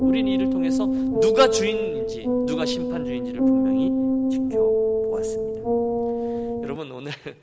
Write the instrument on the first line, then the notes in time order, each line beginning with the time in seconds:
tuba
0.00 C4
1.12 A3
2.23 B3
3.38 C4
4.51 A3
5.63 A#3